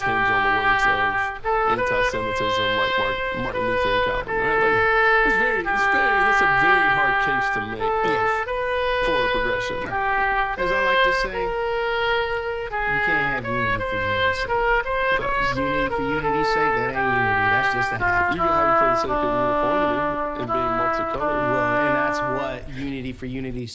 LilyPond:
\new Staff \with { instrumentName = "oboe" } { \time 4/4 \tempo 4 = 85 g'2 a'8 b'8 c''4~ | c''4 b'4 a'2 | g'2. a'4 | b'2 g'4 c''4 |
ais'2 gis'4 cis''8 c''8~ | c''8 ais'8 c''8 cis''8 c''8 ais'8 a'4 | g'4. f'8 e'4 d'4~ | d'4 e'4 d'2 | }